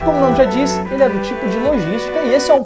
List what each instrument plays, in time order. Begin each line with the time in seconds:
0.00 cello E3 B3, flute G4, clarinet E5
0.44 cello F#3, flute A4
0.84 cello G3 G4, flute B4, clarinet B4
1.29 cello A3
1.72 cello B3 F#4, clarinet D5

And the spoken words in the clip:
Como o nome já diz, ele é do tipo de logística e esse é um